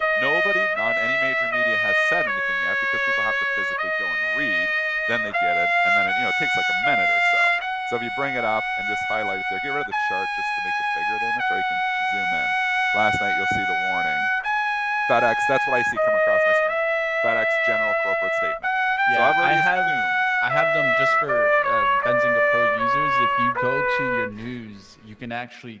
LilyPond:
\new Staff \with { instrumentName = "trumpet" } { \time 4/4 \tempo 4 = 79 dis''4 e''4 dis''4 cis''4~ | cis''4 dis''2 f''4 | fis''4 f''4 fis''2~ | fis''4 gis''2 fis''4~ |
fis''2. gis''4~ | gis''4 dis''4 e''2~ | e''8 fis''8 g''4 fis''4 e''4 | d''8 cis''8 d''4 cis''4 b'4 | }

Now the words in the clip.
Nobody, not any major media, has said anything yet because people have to physically go and read. Then they get it, and then it you know it takes like a minute or so. So if you bring it up and just highlight it there, get rid of the chart just to make it bigger there, Mitch, or you can zoom in. Last night you'll see the warning. FedEx, that's what I see come across my screen. FedEx general corporate statement. Yeah, so I have assumed. I have them just for uh, Benzinga Pro users. If you go to your news, you can actually